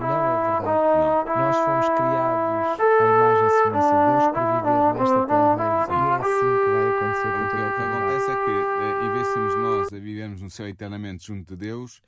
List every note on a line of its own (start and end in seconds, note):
0.00 0.62 E4
0.65 1.26 D#4
1.26 2.78 E4
2.78 3.71 A4
3.73 4.33 D4
4.33 4.63 E4
4.63 4.94 D4
4.97 5.27 C4
5.27 5.57 D4
5.57 5.88 E4
5.88 6.19 F4
6.21 9.89 G4